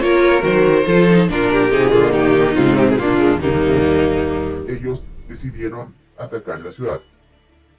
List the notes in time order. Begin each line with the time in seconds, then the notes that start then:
0.00 A#3 F4 A#4 C#5
0.40 D#3 F#4 C5
0.85 F3 F4 A4
1.10 D#4
1.28 A#2 D4 F4 A#4
1.52 G4
1.71 C3 D#4 G#4
1.91 D3 A#3 F4
2.12 D#3 D#4 G4
2.55 G#2 C4 F4
2.77 G4
2.89 G#4
2.97 A#2 A#3 D4 F4
3.17 G#3
3.36 D#2 G3 A#3 D#4